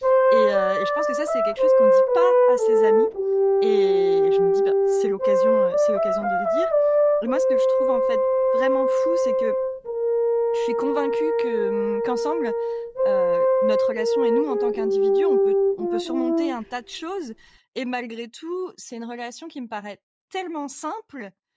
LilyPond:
\new Staff \with { instrumentName = "horn" } { \time 4/4 \tempo 4 = 116 c''4 d''4. e''8 c''4 | b'4 a'4 g'2~ | g'2 c''4 d''8 e''8 | f''8 e''8 d''4 c''2~ |
c''2. ais'4~ | ais'1~ | ais'4 c''2 ais'4 | gis'8 g'2 f'8 e'4 | }